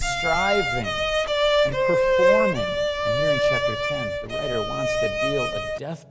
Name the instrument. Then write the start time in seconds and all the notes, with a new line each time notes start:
violin
0.01 F5
0.83 D#5
1.27 D5
1.72 C5
2.54 D5
4.29 D#5